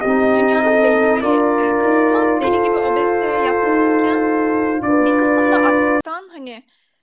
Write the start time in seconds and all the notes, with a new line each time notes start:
0.00 C4 D#4 G4 D#5
0.62 A4
1.20 D4 F4 A#4 D5
1.80 D#4
2.41 F4 A4 C5
3.62 D#4
4.82 D4 B4 D5